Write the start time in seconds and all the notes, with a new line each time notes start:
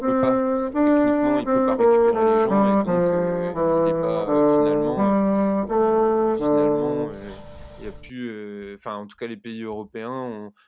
0.00 C4
0.73 D4
1.45 C4
1.77 A#3
2.13 A3
2.49 G3
2.85 F3
3.53 E3
4.25 D3
4.95 G3
5.68 A3
6.38 D3